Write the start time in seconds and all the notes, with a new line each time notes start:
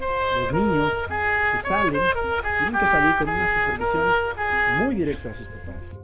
0.00 C5
0.53 A#4
1.09 G#4
1.63 C#5
1.93 C5
2.14 A#4
2.43 G#4
2.72 G4
3.25 G#4
3.79 A#4
4.37 G#4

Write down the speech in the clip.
los niños que salen tienen que salir con una supervisión muy directa de sus papás.